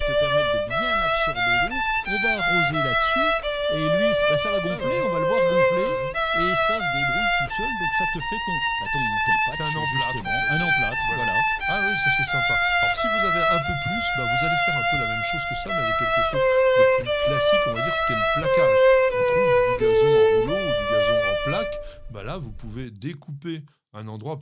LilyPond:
\new Staff \with { instrumentName = "violin" } { \time 4/4 \tempo 4 = 88 d''4 e''4 f''8 a''8 g''8 f''8 | e''4 d''2 c''4~ | c''4 e''4 f''4 a''4 | ais''4 a''4 ais''4 g''4 |
a''4 g''4 f''4 e''4 | f''2. e''4 | c''4 d''4 e''4 c''4 | b'4 a'4 d''2 | }